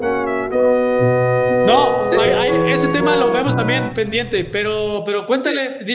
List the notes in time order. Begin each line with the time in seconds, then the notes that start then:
0.00 A#3 C#4 F#4 F#5
0.26 E5
0.50 B3 D#5
0.99 B2
1.48 B3
1.74 A#3
1.98 G#3 G#4
2.24 F#3
2.47 E3 C#5
2.96 F#3 A#3 F#4
3.22 E4
3.44 B2 F#3 D#4 B4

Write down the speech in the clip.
No, Sí. hay- hay- ese tema lo vemos también pendiente, pero, pero cuéntale,